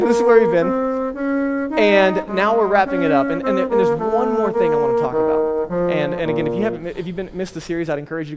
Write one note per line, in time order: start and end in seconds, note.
0.00 0.57 A#3
0.60 1.13 C4
1.13 1.69 C#4
1.69 2.26 D#4
2.27 2.83 G#3
2.84 3.41 C#4
3.42 3.69 C4
3.69 3.97 A#3
3.98 4.52 A3
4.52 5.09 A#3
5.11 5.67 D#3
5.69 6.22 F3
6.22 6.78 A#2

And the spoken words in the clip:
This is where we've been. And now we're wrapping it up. And, and, and there's one more thing i want to talk about. And, and again if you haven't if you've been missed the series i'd encourage you